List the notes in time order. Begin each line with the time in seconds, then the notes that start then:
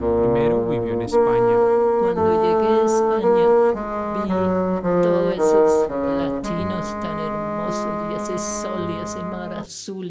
0.00 A#2
1.11 A#3
2.14 A3
3.21 A#3
3.74 G#3
4.28 F#3
4.82 F3
5.36 D#3
5.87 C#3
6.42 G#3